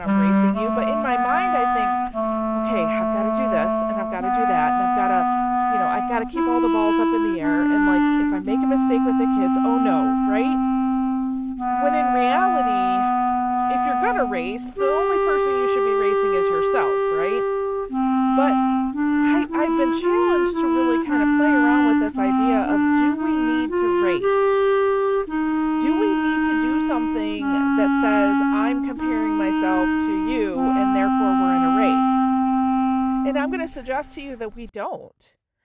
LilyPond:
\new Staff \with { instrumentName = "clarinet" } { \time 4/4 \tempo 4 = 57 g8 a8 b4 a2 | b2 e'4 d'4 | c'2. b4~ | b2 g'2~ |
g'4 c'4 d'8 e'8 f'8 e'8 | d'4 c'8 d'8 dis'8 f'8 g'4 | dis'2 cis'4. dis'8~ | dis'4 c'2. | }